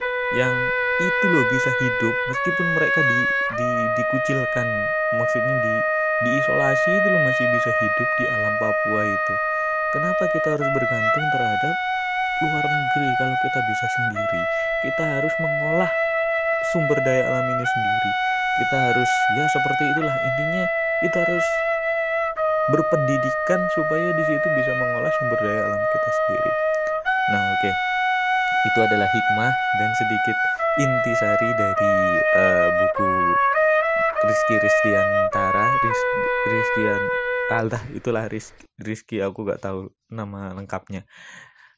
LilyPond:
\new Staff \with { instrumentName = "trumpet" } { \time 4/4 \tempo 4 = 51 b'2 cis''4 dis''4~ | dis''1~ | dis''4 e''8 fis''2~ fis''8 | e''2. fis''4~ |
fis''4 e''2 dis''4~ | dis''2. fis''4~ | fis''2 e''4 dis''4 | cis''8 dis''16 e''16 dis''4 cis''8 b'4. | }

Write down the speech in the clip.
yang itu loh bisa hidup meskipun mereka di, di dikucilkan maksudnya di diisolasi itu loh masih bisa hidup di alam Papua itu. Kenapa kita harus bergantung terhadap luar negeri kalau kita bisa sendiri? Kita harus mengolah sumber daya alam ini sendiri. Kita harus ya seperti itulah intinya kita harus berpendidikan supaya di situ bisa mengolah sumber daya alam kita sendiri. Nah oke. Okay. itu adalah hikmah dan sedikit intisari dari uh, buku Rizky Rizdiantara Riz, Rizdian Aldah itulah Rizky, Rizky aku gak tahu nama lengkapnya.